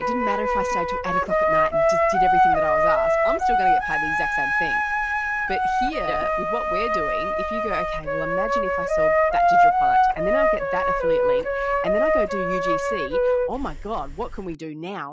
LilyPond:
\new Staff \with { instrumentName = "flute" } { \time 4/4 \tempo 4 = 142 b'2~ b'8 cis''8 dis''4 | e''4 fis''4 dis''4 e''4 | fis''4 gis''2.~ | gis''4 fis''4 dis''2~ |
dis''2. cis''4~ | cis''4 dis''4 f''4 fis''4 | dis''4 cis''4 b'4 cis''4 | dis''4 cis''2 b'4 | }